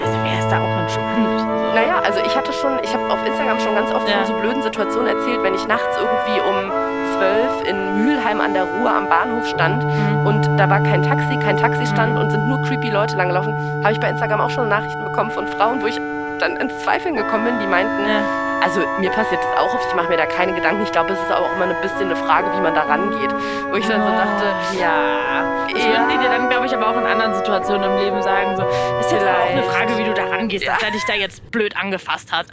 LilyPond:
<<
  \new Staff \with { instrumentName = "clarinet" } { \time 4/4 \tempo 4 = 63 cis''4. d''8 e''4 cis''4~ | cis''4 a'4 d''4 e''4 | fis''1~ | fis''1~ |
fis''2 a''2~ | a''4 gis''2.~ | gis''4 a''4 gis''4 fis''4 | e''4 d''8 cis''8 d''4 cis''4 | }
  \new Staff \with { instrumentName = "saxophone" } { \time 4/4 a'2 b'4 a'4~ | a'4 e'4 b'4 a'4~ | a'1~ | a'1~ |
a'2. cis''4 | b'2. cis''4~ | cis''2 b'4 a'8 b'8 | cis''4 b'8 ais'8 b'4 ais'4 | }
  \new Staff \with { instrumentName = "trombone" } { \time 4/4 e'1~ | e'4 cis'4 fis'4 e'4 | d'1~ | d'1~ |
d'2 e'2 | fis'4 e'2~ e'8 d'8 | cis'4 fis'8 e'8 d'8 e'8 fis'4~ | fis'1 | }
  \new Staff \with { instrumentName = "double bass" } { \time 4/4 a,4 a4 gis4 a4~ | a2 b4 cis'4 | d'2 d2~ | d1 |
d'2 cis'2 | dis'4 e'4. dis'8 cis'8 b8 | a8 gis8 fis4 b8 cis'8 d'4 | ais4 b4 b,4 fis4 | }
>>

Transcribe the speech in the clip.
Also wer ist da auch entspannt? Also naja, also ich hatte schon, ich habe auf Instagram schon ganz oft ja. von so blöden Situationen erzählt, wenn ich nachts irgendwie um zwölf in Mülheim an der Ruhr am Bahnhof stand mhm. und da war kein Taxi, kein Taxistand mhm. und sind nur creepy Leute langgelaufen, habe ich bei Instagram auch schon Nachrichten bekommen von Frauen, wo ich dann ins Zweifeln gekommen bin, die meinten, ja. also mir passiert das auch oft, ich mache mir da keine Gedanken. Ich glaube, es ist aber auch immer ein bisschen eine Frage, wie man da rangeht. Wo ich dann oh, so dachte, ja. Das ja. würden die dir dann, glaube ich, aber auch in anderen Situationen im Leben sagen, so, das ist jetzt aber auch eine Frage, wie du da rangehst, ja. dass er dich da jetzt blöd angefasst hat.